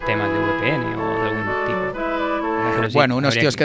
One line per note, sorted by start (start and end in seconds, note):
0.00 0.96 E3
0.00 1.43 E4
0.00 0.97 G#4
0.00 0.95 B4
0.95 1.45 A3
0.95 1.93 A4
0.95 1.44 C#5
1.43 1.69 G#3
1.43 1.91 F#4
1.43 1.94 D5
1.71 1.93 F#3
1.93 2.40 G#3
1.93 2.86 E4
1.93 2.41 B4
1.93 2.18 E5
2.18 2.40 D5
2.40 2.86 A3
2.40 2.86 A4
2.40 2.86 C#5